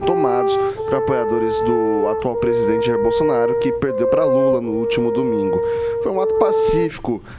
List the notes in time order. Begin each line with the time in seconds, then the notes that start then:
0.00 G4
0.75 A4
2.31 A#4
3.85 C5
4.63 A#4
6.13 A4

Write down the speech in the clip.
tomados para apoiadores do atual presidente Jair Bolsonaro, que perdeu para Lula no último domingo. Foi um ato pacífico